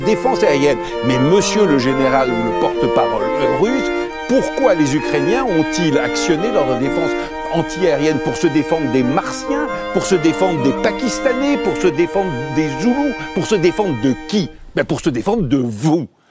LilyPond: <<
  \new Staff \with { instrumentName = "violin" } { \time 4/4 \tempo 4 = 132 c''2 d''4 dis''4 | f''4. dis''8 d''4 c''4 | f''4 g''2 gis''4 | g''4 f''4 dis''4 f''4 |
g''1~ | g''4~ g''16 f''2 dis''8 f''16~ | f''2~ f''16 g''4.~ g''16~ | g''1 | }
  \new Staff \with { instrumentName = "flute" } { \time 4/4 a'2 ais'2 | c''4 a'4 ais'4 a'4 | ais'1~ | ais'4. gis'8 g'4 ais'4~ |
ais'1~ | ais'16 c''2 ais'4.~ ais'16~ | ais'16 c''4 ais'2~ ais'8.~ | ais'1 | }
  \new Staff \with { instrumentName = "viola" } { \time 4/4 f'2. g'4 | c'4 f'2 dis'4 | f'4 dis'2 f'4 | dis'4 d'4 dis'4 f'4 |
dis'1~ | dis'2~ dis'16 d'4 dis'8.~ | dis'4~ dis'16 d'4 dis'4.~ dis'16~ | dis'1 | }
  \new Staff \with { instrumentName = "bassoon" } { \time 4/4 f2 ais8 a8 g4 | a4 f4 ais4 c'4 | d'4 dis'2 d'4 | dis'4 ais4 c'4 d'4 |
dis'4 dis2~ dis16 dis'8 d'16~ | d'16 c'8 ais8 gis2 g8.~ | g16 gis4 ais4 dis4.~ dis16~ | dis1 | }
>>